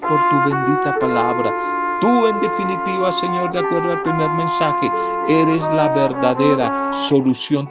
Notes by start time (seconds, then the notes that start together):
0.03 F4
0.50 F#4
1.00 F4
3.55 G4
4.05 F4
5.60 D#4
6.12 C#4
6.34 C4
6.61 C#4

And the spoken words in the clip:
por tu bendita palabra. Tú en definitiva, Señor, de acuerdo al primer mensaje, eres la verdadera solución